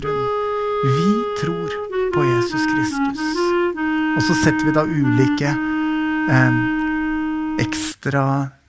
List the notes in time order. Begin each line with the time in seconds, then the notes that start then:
0.02 G#4
1.89 F#4
2.10 F4
2.49 D#4
2.90 C#4
3.14 D#4
3.34 F4
3.73 D#4
4.99 D4
5.41 D#4